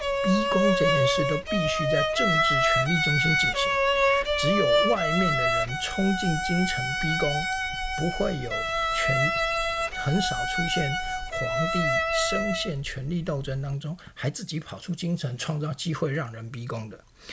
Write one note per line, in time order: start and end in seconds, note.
0.00 1.41 C#5
1.46 2.15 D#5
2.15 2.85 E5
2.85 3.53 F#5
3.53 4.24 C#5
4.25 4.95 D5
4.96 5.67 E5
5.68 8.50 F#5
8.50 9.91 E5
9.91 11.31 F#5
11.31 12.72 E5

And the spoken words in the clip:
逼宫这件事都必须在政治权力中心进行，只有外面的人冲进京城逼宫，不会有权。很少出现皇帝深陷权力斗争当中，还自己跑出京城创造机会让人逼宫的。